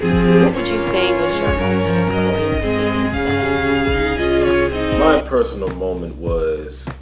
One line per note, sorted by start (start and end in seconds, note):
0.00 0.51 F3
0.00 0.52 C4
0.00 0.52 G#4
0.00 0.27 G#4
0.27 0.53 G4
0.51 1.29 A#3
0.51 2.61 C#4
0.51 1.58 F4
0.51 2.10 C#5
1.32 1.58 G#3
1.58 1.84 F#3
1.58 2.61 A#4
1.85 2.08 F3
2.08 2.34 F#3
2.08 3.13 D#5
2.37 2.63 D#3
2.61 3.16 G#3
2.61 3.11 C4
2.61 5.21 G#4
3.11 4.19 C#3
3.11 3.90 C#4
3.11 4.17 F5
3.93 4.17 D#4
4.17 4.70 C#4
4.17 4.69 F4
4.17 4.42 D#5
4.42 4.69 C#5
4.70 5.21 C4
4.70 5.21 D#4
4.70 5.21 D#5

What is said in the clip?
What would you say was your moment or your experience that my personal moment was